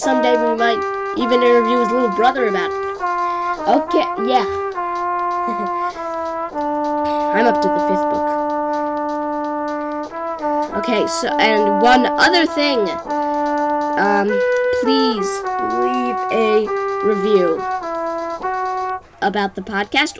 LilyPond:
\new Staff \with { instrumentName = "trombone" } { \time 4/4 \tempo 4 = 101 dis'4 g'4 f'2 | g'4 f'4 dis'8 f'8 g'4 | f'2 e'4 d'4~ | d'1~ |
d'4 e'8 d'8 e'4 d'4~ | d'4 e'4 d'2 | b'4 a'8 g'8 fis'2 | g'4. fis'8 e'4 fis'4 | }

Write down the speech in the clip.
someday we might even interview his little brother about it. Okay. Yeah. I'm up to the fifth book. Okay, so and one other thing. Um, please leave a review about the podcast,